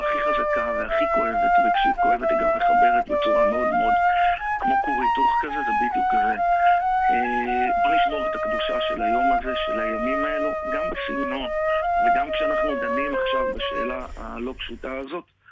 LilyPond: \new Staff \with { instrumentName = "flute" } { \time 4/4 \tempo 4 = 137 d''2 e''4 f''4 | g''8 f''8 e''4 f''4 d''4 | dis''8 f''4. gis''8 g''8 gis''8 ais''8~ | ais''8 gis''4 fis''4 f''4 fis''8~ |
fis''8 gis''8 fis''8 f''4 dis''4.~ | dis''8 f''4 dis''2~ dis''8~ | dis''4 cis''4 dis''4 f''4 | dis''4 cis''4 c''4 cis''4 | }